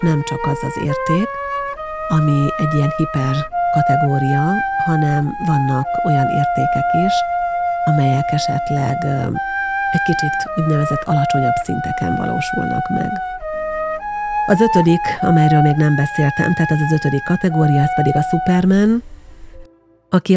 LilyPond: \new Staff \with { instrumentName = "flute" } { \time 4/4 \tempo 4 = 103 ais'4. c''8 cis''4 dis''4~ | dis''2 f''4 g''4~ | g''4 gis''4 f''2~ | f''1 |
g''2 dis''4 f''4 | fis''2. dis''4 | gis''4 a''8 gis''8 fis''4 gis''4~ | gis''2 fis''2 | }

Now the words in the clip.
nem csak az az érték, ami egy ilyen hiper kategória, hanem vannak olyan értékek is, amelyek esetleg egy kicsit úgynevezett alacsonyabb szinteken valósulnak meg. Az ötödik, amelyről még nem beszéltem, tehát ez az ötödik kategória, ez pedig a Superman, aki